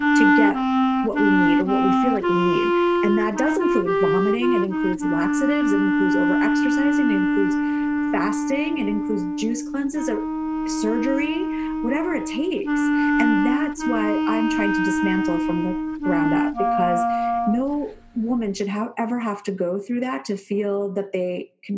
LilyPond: \new Staff \with { instrumentName = "clarinet" } { \time 4/4 \tempo 4 = 109 d'4 c'4 d'4 c'4 | f'2 dis'8 f'8 g'4 | f'8 dis'8 d'2.~ | d'1~ |
d'2 dis'2~ | dis'2. d'4~ | d'4 dis'2.~ | dis'4 d'4 ais2 | }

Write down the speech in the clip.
to get what we need or what we feel like we need. And that does include vomiting, it includes laxatives, it includes over exercising, it includes fasting, it includes juice cleanses or surgery, whatever it takes. And that's what I'm trying to dismantle from the ground up because no woman should have, ever have to go through that to feel that they can